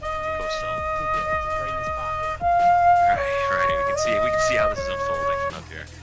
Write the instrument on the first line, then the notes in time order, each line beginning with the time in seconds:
flute
0.01 D#5
2.39 F5
3.16 C#5
3.95 D#5
4.74 C#5